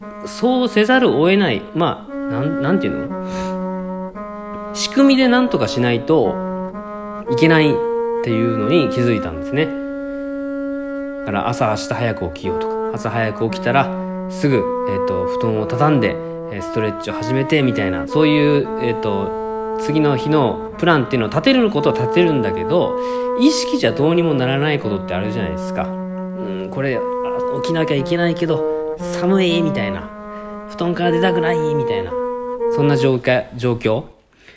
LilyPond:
\new Staff \with { instrumentName = "bassoon" } { \time 4/4 \tempo 4 = 58 gis2 cis'4 fis4 | gis4 cis4 fis8 gis8 ais4 | c'4 cis'2. | a8 gis8 fis4 b4 e4 |
e'8 dis'8 cis'8 b8 a2 | gis4 a4 b4 e4 | fis2 b4 f8 dis8 | f8 g8 gis4 ais4 b8 ais8 | }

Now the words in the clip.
う、そうせざるを得ない、まあ、なん、なんていうの？仕組みで何とかしないといけないっていうのに気づいたんですね。だから朝明日早く起きようとか、朝早く起きたらすぐ、えっ、と、布団を畳んで、ストレッチを始めてみたいな、そういう、えっ、と、次の日のプランっていうのを立てることは立てるんだけど、意識じゃどうにもならないことってあるじゃないですか。うん、これ、起きなきゃいけないけど、寒いみたいな。布団から出たくないみたいな。そんな状況、状況